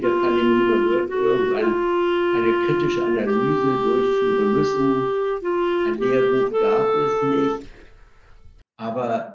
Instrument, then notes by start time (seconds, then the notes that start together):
clarinet
0.00 F4
1.07 F#4
1.59 F4
3.24 G4
5.41 F4
5.97 G4
6.51 A4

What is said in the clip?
der Pandemie, man wird irgendwann eine kritische Analyse durchführen müssen. Ein Lehrbuch gab es nicht, aber